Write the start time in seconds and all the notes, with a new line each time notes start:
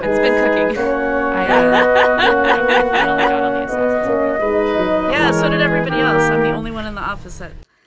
0.00 G#3 D#4 G#4 B4
0.74 A#3 C#4 F#4 C#5
1.46 B3 D#5
2.21 A#3 C#4 F#5
2.56 B3
2.95 C#4
3.67 B3 D#5
4.01 A#3 C#4
4.40 G#3 D#4 B4
4.77 F#3
5.12 E3 G#3 A#4 C#5
5.50 G#4
5.69 B4
5.87 D#3 A#3 G4 A#4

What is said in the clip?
It's been cooking. I, Yeah. Uh, I, I finally got on the Assassin's Creed train. yeah, uh-huh. so did everybody else. I'm the only one in the office that